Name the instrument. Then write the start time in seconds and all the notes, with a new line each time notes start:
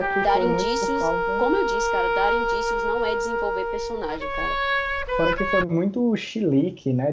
oboe
0.00 G4
0.27 A#4
4.20 C#5
5.07 B4
5.36 C#5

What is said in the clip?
dar indícios, causa... como eu disse, cara, dar indícios não é desenvolver personagem, cara. Fora que foi muito chilique, né?